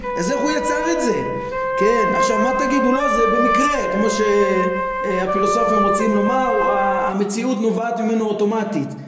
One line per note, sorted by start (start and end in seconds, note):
0.02 1.51 B4
1.51 2.99 C5
2.99 3.74 D5
3.74 5.24 C5
5.25 5.99 D5
5.99 7.11 C5